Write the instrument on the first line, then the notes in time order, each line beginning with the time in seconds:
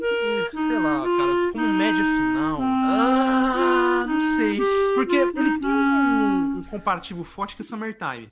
clarinet
0.00 A#4
0.53 D#4
1.02 F4
1.54 D#4
2.56 C4
3.54 F4
4.03 D#4
4.56 G4
5.06 F4
5.33 D#4
5.59 C#4